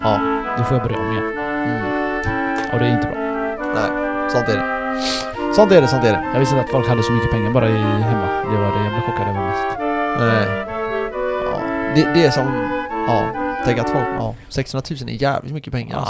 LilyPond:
<<
  \new Staff \with { instrumentName = "flute" } { \time 4/4 \tempo 4 = 135 a'4 b'4 cis''4 fis''4~ | fis''4 g''4 fis''4 e''4 | d''2 dis''2 | ais''4 g''4 a''4 ais''4~ |
ais''4 gis''4 g''4 ais''4 | a''4 g''4 f''4 e''4~ | e''4 d''4 e''4 fis''4 | gis''4 a''4 g''4 fis''4 | }
  \new Staff \with { instrumentName = "oboe" } { \time 4/4 e'2 a'2~ | a'2.~ a'8 g'8 | fis'4 g'2. | ais'2 c''4 d''4~ |
d''4 dis''4 ais'4 c''4~ | c''4 cis''4 d''2 | cis''4 b'4 a'2 | b'4 cis''4 b'4 a'4 | }
  \new Staff \with { instrumentName = "clarinet" } { \time 4/4 cis'4 b4 e'4 d'4 | fis'4 e'4 d'4 cis'4 | d'2 c'2 | f'4 dis'2 f'4~ |
f'4 dis'8 f'8 g'2 | f'4 g'4 a'4 ais'4 | a'8 g'8 fis'4 e'4 d'4~ | d'4 e'4 d'8 e'8 fis'4 | }
  \new Staff \with { instrumentName = "bassoon" } { \time 4/4 a4 gis4 a4 d4 | d'4 cis'4 d'4 a4 | b2 c'2 | d'4 dis'4 c'4 ais4~ |
ais4 c'8 d'8 dis'4 e'4 | f'4 e'4 d'4 g4 | a4 b4 cis'4 d'4 | b4 a4 b8 cis'8 d'8 cis'8 | }
>>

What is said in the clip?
Ja. Då får jag börja om igen. Mm. Och det är inte bra. Nej, sånt är det. Sånt är det, sånt är det. Jag visste inte att folk hade så mycket pengar bara i hemma. Det var det jag blev chockad över mest. Nej. Ja, det, det är som, ja. Tänk att folk, ja, 600 000 är jävligt mycket pengar Ja, alltså.